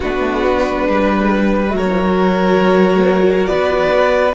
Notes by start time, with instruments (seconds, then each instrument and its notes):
0.00 cello B3, viola D4, violin F#4 B4
0.88 cello G3, violin B4
1.70 cello F#3, viola F#4, violin A#4
1.76 violin C#5
3.46 cello B3, violin B4 D5